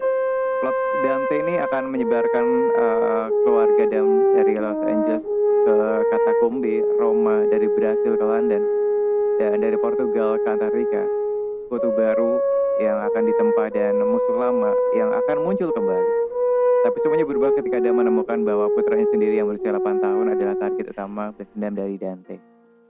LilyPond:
\new Staff \with { instrumentName = "horn" } { \time 4/4 \tempo 4 = 92 c''2. ais'4~ | ais'4 gis'4 g'4 dis'4 | gis'4 ais'4 gis'2~ | gis'1~ |
gis'2 cis''2 | ais'4 b'2. | ais'4 b'4 ais'8 gis'8 fis'4 | gis'2 fis'2 | }